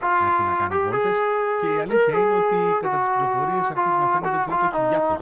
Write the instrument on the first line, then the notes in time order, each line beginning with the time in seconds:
trombone
0.01 F4
0.71 G4
0.92 G#4
1.89 A#4
2.13 G#4
2.83 F#4
3.75 F4
4.24 F#4
4.50 F4
4.72 D#4